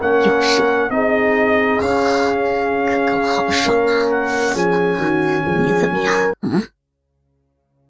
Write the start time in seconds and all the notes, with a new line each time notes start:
0.00 A#3 C#4 A#4 F#5
0.90 C4 D#4 G#4 D#5
1.81 C#4 F5
3.64 A#3 A#4
4.10 F#5
4.53 F3 G#4 G#5
4.97 D#3 F#4
5.45 F3 G#4
5.91 F#3 A#4